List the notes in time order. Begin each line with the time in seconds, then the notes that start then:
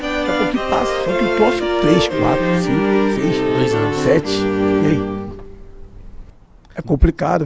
0.00 B3 D4 D5 G5
0.25 F5
0.54 C4 G4 C5 D#5
0.81 A#3
1.05 A3 F4 F5
1.60 A#3 A#4 D5
1.85 A4
2.08 D#3 D#4 G4 C5
2.39 F3
2.62 G3 D4 A#4
3.14 C3 D#4 A4
3.69 D3 D4 F#4
3.93 C4
4.21 G2 A#3 D4 G4